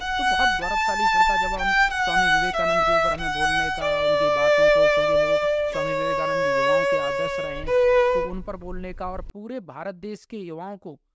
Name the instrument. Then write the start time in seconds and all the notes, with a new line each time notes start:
violin
0.00 F#5
0.61 A5
1.58 G5
1.90 F#5
2.53 E5
3.17 F#5
3.81 D5
5.72 C#5
7.66 B4